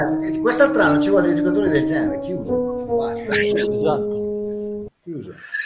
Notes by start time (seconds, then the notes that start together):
0.00 D#4
0.83 D4
1.65 D#4
2.05 C#4
2.48 B3
2.88 A#3
3.24 G#3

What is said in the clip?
Eh, Quest'altro anno ci vogliono giocatori del genere, chiuso. Basta. Esatto. chiuso.